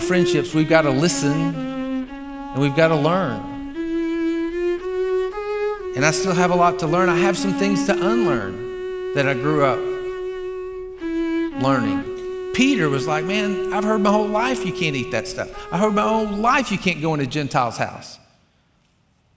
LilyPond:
\new Staff \with { instrumentName = "viola" } { \time 4/4 \tempo 4 = 116 f'4 dis'4 cis'4 c'4 | cis'2.~ cis'16 e'8.~ | e'8. f'8 fis'4 gis'4 fis'8.~ | fis'4~ fis'16 f'4 cis'4 f'8.~ |
f'16 fis'2.~ fis'8.~ | fis'4~ fis'16 e'4 cis'4 fis'8.~ | fis'1~ | fis'2 gis'2 | }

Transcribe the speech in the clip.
friendships, we've got to listen and we've got to learn. And I still have a lot to learn. I have some things to unlearn that I grew up learning. Peter was like, Man, I've heard my whole life you can't eat that stuff. I heard my whole life you can't go in a Gentile's house.